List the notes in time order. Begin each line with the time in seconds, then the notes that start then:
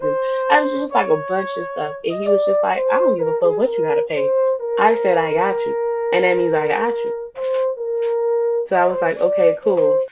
0.00 C5
0.90 C#5
2.09 D#5
2.26 D5
2.75 C5
3.18 A#4
3.41 G#4
3.64 A#4
4.14 C5
4.59 A#4
7.34 C5
7.76 A#4
8.71 D#5
8.90 C5
9.15 D5
9.62 C5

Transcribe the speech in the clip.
Just I was just like a bunch of stuff. And he was just like, I don't give a fuck what you gotta pay. I said I got you. And that means I got you. So I was like, okay, cool.